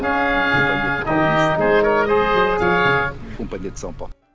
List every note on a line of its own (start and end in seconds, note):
0.00 0.51 C#4
0.00 1.03 C#4
0.00 1.05 G#4
0.00 1.05 F5
0.53 1.04 C#3
1.05 1.57 D#3
1.05 2.08 D#4
1.05 1.58 G4
1.05 1.56 D#5
1.57 2.34 G#3
1.57 1.82 G#4
1.57 1.83 C5
1.82 2.08 A#4
1.82 2.04 C#5
2.04 3.10 G#4
2.04 2.59 C5
2.04 2.56 D#5
2.34 2.59 F#3
2.59 2.84 F3
2.59 3.12 C#5
2.59 3.10 F5
2.84 3.10 C#3